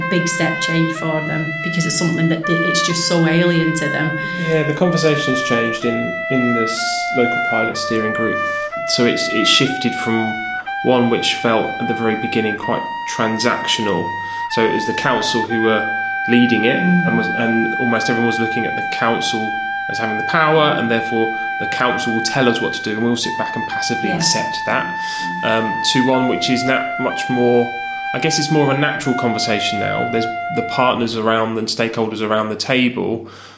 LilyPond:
\new Staff \with { instrumentName = "trumpet" } { \time 4/4 \tempo 4 = 62 c''4 e''4. d''8 c''4~ | c''4 d''4 e''4 f''4 | d''4 e''4 fis''4 g''4~ | g''4 ais''2 a''4 |
g''1~ | g''1 | a''8 g''8 a''2 f''4 | g''2 f''2 | }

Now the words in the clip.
big step change for them because it's something that it's just so alien to them. Yeah, the conversation's changed in in this local pilot steering group, so it's it's shifted from one which felt at the very beginning quite transactional. So it was the council who were leading it, mm-hmm. and was and almost everyone was looking at the council as having the power, and therefore the council will tell us what to do, and we'll sit back and passively yeah. accept that. Um, to one which is not much more. I guess it's more of a natural conversation now. There's the partners around and stakeholders around the table